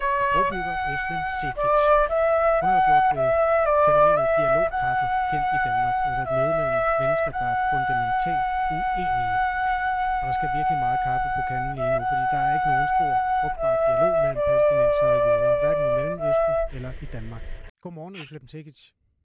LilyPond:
\new Staff \with { instrumentName = "flute" } { \time 4/4 \tempo 4 = 115 cis''4 fis''2 d''4 | e''4 fis''4 e''4 d''4 | e''4 fis''2. | e''2 fis''2~ |
fis''1~ | fis''2~ fis''8 e''8 fis''4~ | fis''2 e''4. d''8~ | d''2. e''4 | }